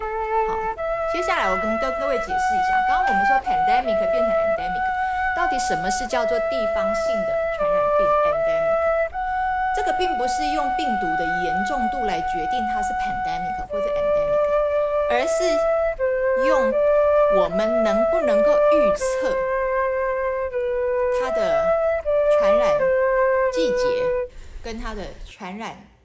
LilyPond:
\new Staff \with { instrumentName = "flute" } { \time 4/4 \tempo 4 = 79 a'4 e''2 fis''4 | g''8 fis''8 e''4 fis''2 | e''2 d''4 e''4 | fis''1~ |
fis''2 d''2 | e''4 c''4 d''4 e''4 | d''4 c''2 b'4 | e''4 d''4 c''4 b'4 | }